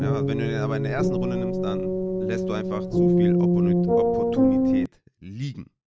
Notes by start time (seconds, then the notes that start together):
0.00 C#3
0.98 F#3
2.93 F3
3.87 A#3
4.35 C4